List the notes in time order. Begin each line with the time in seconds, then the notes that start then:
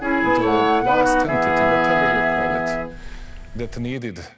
0.00 C#4 E4 G#4 G#5
0.23 B3
0.40 A3 C#5 F#5
0.84 B3 D#4 B4
1.04 F#4
1.24 E3 B3 G#4 E5